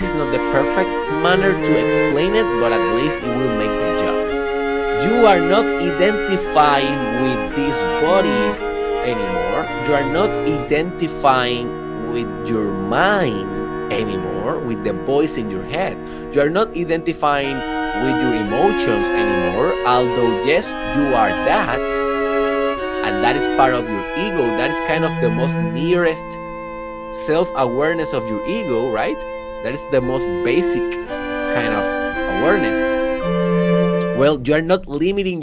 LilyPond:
<<
  \new Staff \with { instrumentName = "violin" } { \time 4/4 \tempo 4 = 56 ais'4. c''8 cis''4 dis''4 | f''4. fis''8 gis''4 fis''4 | f''2 dis''2~ | dis''1~ |
dis''16 fis''4 gis''4 ais''4 gis''8.~ | gis''16 e''4 fis''4 gis''4.~ gis''16~ | gis''16 a''2.~ a''8.~ | a''4 g''2 d''4 | }
  \new Staff \with { instrumentName = "violin" } { \time 4/4 f'4 g'8 a'8 ais'4 gis'4~ | gis'2. ais'8 b'8 | gis'8 b'8 ais'8 gis'8 fis'2~ | fis'1~ |
fis'16 ais'4 cis''2 dis''8.~ | dis''16 cis''4. b'2~ b'16~ | b'16 c''2.~ c''8.~ | c''4 d''4 c''2 | }
  \new Staff \with { instrumentName = "viola" } { \time 4/4 d'4 dis'4 f'4 dis'4 | cis'2 dis'2~ | dis'4 d'4 ais2~ | ais1~ |
ais16 dis'4 f'4 fis'4 dis'8.~ | dis'16 gis'4 fis'4 e'4.~ e'16~ | e'1 | f'4 d'4 e'4 a'4 | }
  \new Staff \with { instrumentName = "cello" } { \time 4/4 ais4 dis4 ais4 c'4 | cis'2 c'4 ais8 gis8 | ais4 ais,4 dis2~ | dis1~ |
dis16 dis'4 cis'8 c'8 ais4 c'8.~ | c'16 cis'4 dis'4 e'4 e8.~ | e16 a2.~ a8.~ | a4 b4 c'4 f4 | }
>>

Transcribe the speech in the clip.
is not the perfect manner to explain it, but at least it will make the job. You are not identifying with this body anymore. You are not identifying with your mind anymore, with the voice in your head. You are not identifying with your emotions anymore, although, yes, you are that. And that is part of your ego. That is kind of the most nearest self awareness of your ego, right? That is the most basic kind of awareness. Well, you are not limiting